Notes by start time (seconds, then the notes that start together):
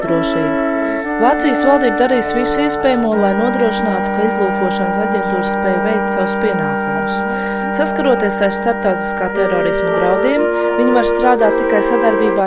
0.00 C#4 E4 A4 E5
1.02 D4 F#5
2.07 D3
3.08 G3 A#4 G5
9.32 G4 D5
9.83 A3
10.33 A#3 F4
11.38 E4 G4 C5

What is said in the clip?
drošību. Vācijas valdība darīs visu iespējamo, lai nodrošinātu, ka izlūkošanas aģentūras spēj veikt savus pienākumus. Saskaroties ar starptautiskā terorisma draudiem, viņi var strādāt tikai sadarbībā